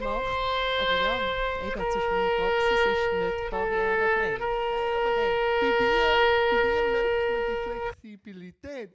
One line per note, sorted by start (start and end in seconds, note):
0.00 1.76 C5
1.78 3.51 A#4
3.51 4.39 A4
4.39 7.92 A#4